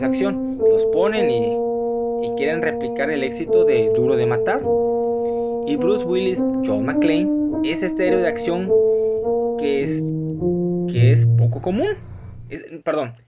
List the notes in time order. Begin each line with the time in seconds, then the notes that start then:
0.00 C4
0.59 A3
1.15 A#3
3.47 A3
4.63 A#3
5.77 B3
6.35 C4
6.92 D4
7.52 D#4
8.06 A#3
8.67 A3
9.23 A#3
9.81 D#3
10.40 F3
10.95 A#2